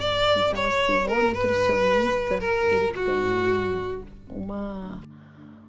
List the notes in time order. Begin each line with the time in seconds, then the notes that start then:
0.00 D5
0.55 C#5
1.07 A#4
1.33 B4
2.39 A#4
2.95 F#4